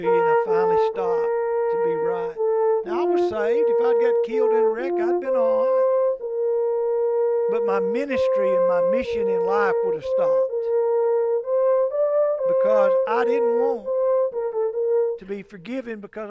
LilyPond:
\new Staff \with { instrumentName = "horn" } { \time 4/4 \tempo 4 = 126 ais'4 a'4 ais'2~ | ais'4 a'4 f'4 ais'4~ | ais'4 a'4 f'4 c''4~ | c''4 ais'2.~ |
ais'4 c''2 ais'4~ | ais'4 c''4 ais'2 | c''4 d''4 c''4. ais'8~ | ais'4 c''4 ais'8 a'8 ais'4 | }